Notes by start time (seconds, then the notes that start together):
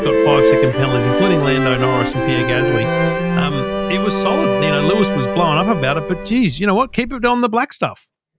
0.00 A3 E4 A4 C5
0.72 B3 D4 G4 D5
1.39 C4 E5
1.78 D4 F5
2.11 C3 E4 C5 G5
2.47 D3 F4
2.81 E3 G4
3.18 F3
3.50 G3 B4 D5